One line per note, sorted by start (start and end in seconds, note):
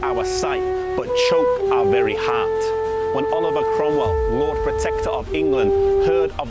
0.00 1.05 F#4
1.05 1.58 B4
1.58 2.09 G4
2.09 5.25 A4
5.27 6.31 G4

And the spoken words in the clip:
our sight, but choke our very heart. When Oliver Cromwell, Lord Protector of England, heard of